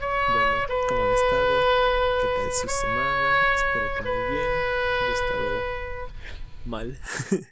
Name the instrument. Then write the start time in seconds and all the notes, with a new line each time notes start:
oboe
0.00 C#5
0.68 B4
2.66 C#5
4.04 B4